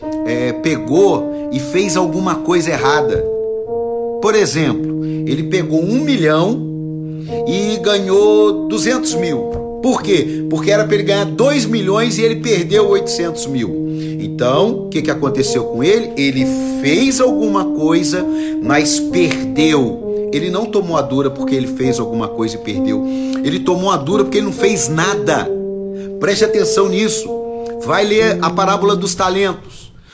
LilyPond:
\new Staff \with { instrumentName = "tuba" } { \time 4/4 \tempo 4 = 66 dis'4 d'4 dis'4 a4 | ais4 dis2. | ais4 dis'4 ais4 dis4~ | dis2 ais4 dis4 |
g8 dis16 gis16 ais4 c'4 d'4 | dis'8 d'8 c'8 ais8 gis4 cis'8 c'8 | ais4 c'4 cis'8 c'8 ais8 gis8 | g4 a4 ais4 f4 | }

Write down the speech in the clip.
é, pegou e fez alguma coisa errada. Por exemplo, ele pegou um milhão e ganhou 200 mil. Por quê? Porque era para ele ganhar 2 milhões e ele perdeu 800 mil. Então, o que, que aconteceu com ele? Ele fez alguma coisa, mas perdeu. Ele não tomou a dura porque ele fez alguma coisa e perdeu. Ele tomou a dura porque ele não fez nada. Preste atenção nisso. Vai ler a parábola dos talentos.